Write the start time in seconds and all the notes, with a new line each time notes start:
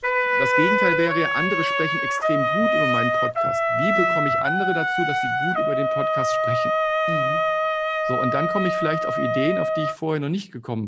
0.03 B4
1.08 C#5
2.21 D#5
3.35 E5
4.44 F#5
5.55 D#5